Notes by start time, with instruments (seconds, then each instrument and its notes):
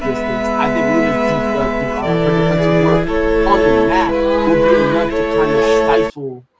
0.00 cello G#3, viola B3, violin B4 E5
2.01 cello E3, viola E4, violin A4 D5
2.58 violin G#4
3.07 cello A3, violin A4 C#5
4.07 cello G#3, violin B4
5.10 cello A3, violin A4 C#5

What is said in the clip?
distance, I think Lina's def- uh, uh, her defensive work on the mat will be enough to kind of stifle